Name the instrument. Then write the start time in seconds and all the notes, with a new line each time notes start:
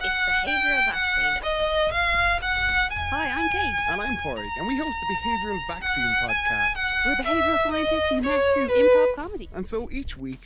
violin
0.00 F#5
0.46 G5
0.92 F#5
1.43 D#5
1.91 F5
2.41 F#5
2.90 G#5
4.36 A#5
5.80 F#5
6.28 G#5
6.75 F#5
7.24 E5
7.71 D#5
8.23 C#5
8.68 B4